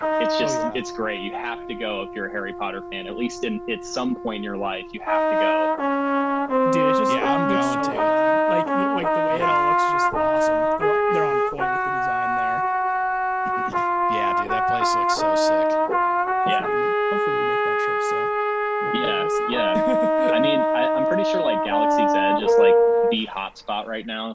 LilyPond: \new Staff \with { instrumentName = "trombone" } { \time 4/4 \tempo 4 = 83 dis'4 f'2.~ | f'2. dis'4 | cis'4 c'4 cis'4 dis'4 | cis'8 dis'8 f'4 dis'4 gis'4 |
fis'2. f'4 | fis'8 f'8 dis'4 f'8 fis'8 gis'4~ | gis'2. dis'4~ | dis'2 d'4 ais4 | }